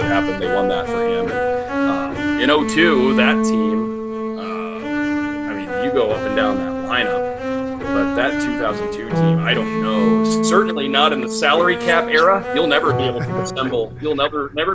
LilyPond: \new Staff \with { instrumentName = "double bass" } { \time 4/4 \tempo 4 = 140 d'4 b4 ais4 b4 | cis'4 d'4 a2~ | a2.~ a16 d'8.~ | d'4~ d'16 b4 c'4.~ c'16~ |
c'16 b4 c'4 cis'4 d'8.~ | d'16 gis4 e4 a4.~ a16~ | a2. ais4~ | ais4 b4 b,4 fis4 | }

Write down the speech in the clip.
had happened they won that for him. And um, in 02 that team uh, I mean you go up and down that lineup but that 2002 team i don't know. Certainly not in the salary cap era. You'll never be able to assemble you'll never never